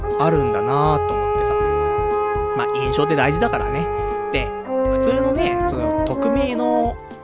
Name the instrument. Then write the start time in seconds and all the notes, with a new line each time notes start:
horn
0.02 G#4
4.65 C4
5.36 F4
5.73 D#4
6.12 C#4
6.52 D#4